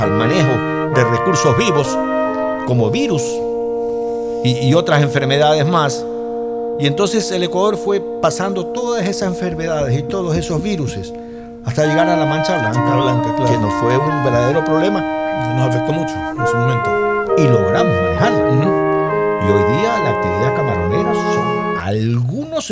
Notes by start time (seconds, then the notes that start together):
0.00 D#3 G4 A#4 D#5
0.89 A#3 F4 D5
1.81 C4 D#4 D#5
2.25 A4
2.70 A#3 D4 A#4 F5
11.81 D#4 G5
12.73 D4 F4 A#5
13.17 D#4
13.63 F4
14.09 G#5
14.52 D#4 G5
16.35 A#3 F4 F5
16.81 G#3
17.25 G3 A#3 D#5
17.73 F3
18.18 D#3 D#4 G#4
18.63 G4 C#5
19.07 G#3 G#4 C5
20.00 F#3
20.88 F3 G#3 C#5